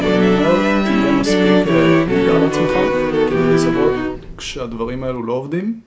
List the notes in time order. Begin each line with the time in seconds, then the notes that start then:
0.00 F#3 D4 A4 D5
0.20 E5
0.42 G3 B4
0.84 C#4 E4
1.24 F#3 D4 A4 D5
1.64 E3 E4 G4 C#5
2.06 F#3 C#4 F#4 A4
2.29 E3
2.48 D3 D4 B4
2.70 C#3 D#4
2.90 D#3 B3
3.11 A4
3.30 E3 G4
3.50 E4
3.73 B2 F#4
3.94 D#4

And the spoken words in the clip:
אבל אני אומר תהיה מספיק אה, מודע לעצמך כדי לזהות כשהדברים האלו לא עובדים,